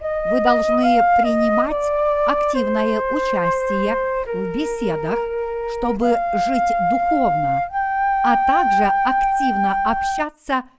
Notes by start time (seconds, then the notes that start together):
0.00 D#5
0.83 F5
1.24 D#5
1.69 D5
2.54 C5
4.25 A#4
6.00 F5
7.68 G5